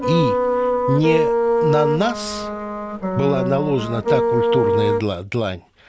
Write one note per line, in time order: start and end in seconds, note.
0.00 1.00 B3
1.01 1.98 A#3
1.98 2.98 G#3
3.01 3.76 F#3
3.76 4.01 G#3
4.04 5.00 A#3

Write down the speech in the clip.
И не на нас была наложена та культурная длань,